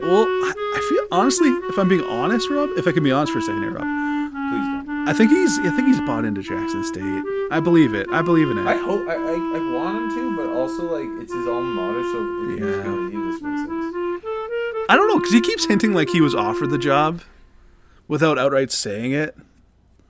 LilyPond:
\new Staff \with { instrumentName = "clarinet" } { \time 4/4 \tempo 4 = 112 fis'4 gis'4 fis'8 f'8 fis'4~ | fis'2 e'4 d'4 | cis'4 d'2. | e'4 d'8 g'8 e'4 f'4~ |
f'4 e'2.~ | e'4 f'2~ f'8 g'8 | f'8 e'8 d'8 e'8 f'8 a'8 ais'8 a'16 g'16 | f'4 e'8 f'16 g'16 f'2 | }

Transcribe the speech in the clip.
Well, I, I feel honestly, if I'm being honest, Rob, if I can be honest for a second here, Rob, Please don't. I think he's I think he's bought into Jackson State. I believe it. I believe in it. I hope I, I, I want him to, but also like it's his alma mater, so if he's Yeah. gonna leave, this makes sense. I don't know because he keeps hinting like he was offered the job without outright saying it.